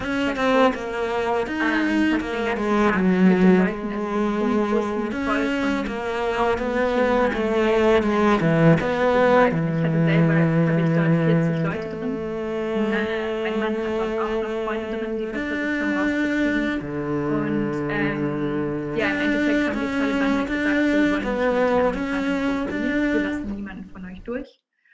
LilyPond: \new Staff \with { instrumentName = "cello" } { \time 4/4 \tempo 4 = 82 cis'8 c'8 ais4 dis'4 ais8 gis8 | fis4 gis2 cis'4 | ais4 b4 a4 gis8 e8 | b4 e2. |
a1~ | a4 d'2 d4~ | d2 d'4 cis'4 | d'4 b4 cis'4 d'4 | }